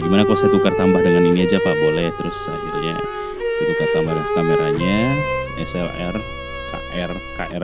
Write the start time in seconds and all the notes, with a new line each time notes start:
0.00 G4
0.68 A4
1.38 A#4
2.01 G#4
3.39 A#4
4.06 G#4
4.79 C5
5.46 C#5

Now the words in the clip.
gimana kalau saya tukar tambah dengan ini aja pak? Boleh. Terus akhirnya saya tukar tambah kameranya SLR KR KR